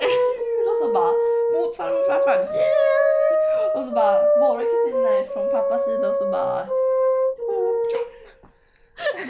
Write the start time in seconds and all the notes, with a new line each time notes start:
0.00 B4
0.36 A#4
1.79 C#5
2.46 D#5
3.89 D5
4.57 A#4
4.91 C5
5.27 C#5
6.66 C5
7.38 A#4